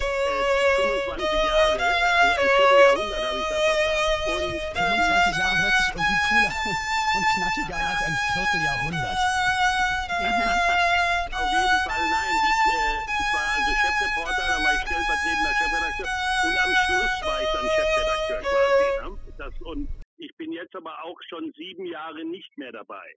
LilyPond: \new Staff \with { instrumentName = "violin" } { \time 4/4 \tempo 4 = 101 cis''2 dis''4 f''4 | cis''4 dis''2. | f''4 fis''4 gis''4 a''4~ | a''4 gis''2 fis''4~ |
fis''4 f''2 fis''4 | a''2 gis''2 | fis''4 gis''2 fis''4~ | fis''4 dis''2 cis''4 | }